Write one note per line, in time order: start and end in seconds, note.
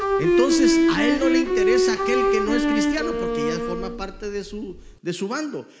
0.00 0.23 G4
0.23 0.47 F4
0.47 0.95 E4
0.95 1.20 D4
1.20 1.45 E4
1.45 1.95 F#4
1.96 2.46 G4
2.46 2.96 D4
2.98 3.98 A#3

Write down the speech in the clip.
Entonces a él no le interesa aquel que no es cristiano porque ya forma parte de su, de su bando.